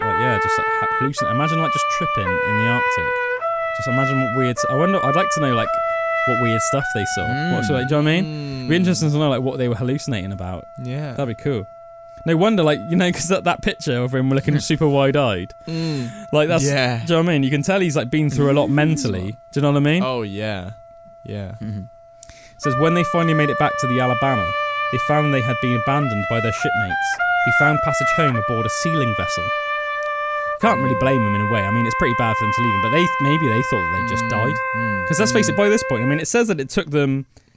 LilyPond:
\new Staff \with { instrumentName = "trumpet" } { \time 4/4 \tempo 4 = 53 a'4 d''4 b'4 e''4 | d''4 e''4 fis''4 e''4~ | e''1~ | e''1~ |
e''1 | d''2. e''8 f''16 g''16 | f''8 e''8 d''2 c''4~ | c''1 | }